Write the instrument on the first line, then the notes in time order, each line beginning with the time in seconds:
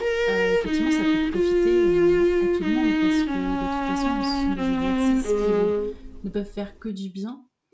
viola
0.00 A#4
0.65 D#4
1.33 F4
2.61 D#4
3.27 C#4
4.56 C4
5.24 G#3